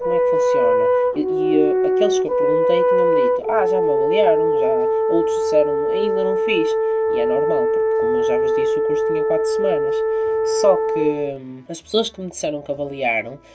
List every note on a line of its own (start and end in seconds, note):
0.00 1.13 B4
1.14 2.27 F#4
2.27 3.40 B4
3.42 11.35 A4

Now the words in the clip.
Como é que funciona? E, e uh, aqueles que eu perguntei tinham-me dito: Ah, já me avaliaram, já. Outros disseram: Ainda não fiz. E é normal, porque como eu já vos disse, o curso tinha 4 semanas. Só que hum, as pessoas que me disseram que avaliaram